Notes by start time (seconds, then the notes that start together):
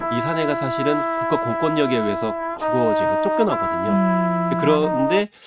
0.00 E4
2.60 D#4
3.49 E4
4.81 D#4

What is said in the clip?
이 사내가 사실은 국가 공권력에 의해서 주거지에서 쫓겨나거든요. 음. 그런데